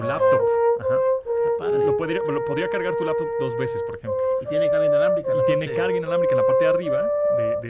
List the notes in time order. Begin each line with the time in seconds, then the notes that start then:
0.00 C#5
0.19 C5
0.39 A#4
0.82 C5
1.25 A#4
1.61 G#4
2.00 A#4
4.04 C5
4.45 D5
5.23 C5
5.66 A#4
6.04 C5
6.82 D5